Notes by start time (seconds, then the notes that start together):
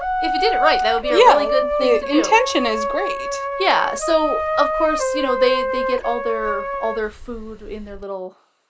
0.00 F#5
1.02 D5
2.00 C#5
3.99 D#5
5.00 C5
6.01 C#5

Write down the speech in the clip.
if you did it right, that would be a really good thing to do. intention is great Yeah, so of course, you know, they they get all their all their food in their little